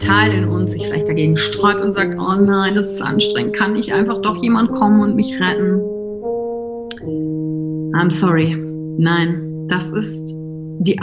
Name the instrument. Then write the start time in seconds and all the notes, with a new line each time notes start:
tuba
0.00 G#2
0.78 G#3
1.56 G3
1.97 F3
2.33 G3
3.09 G#3
3.89 G3
4.27 F3
4.68 C4
5.45 G#3
6.22 A#3
7.02 D#3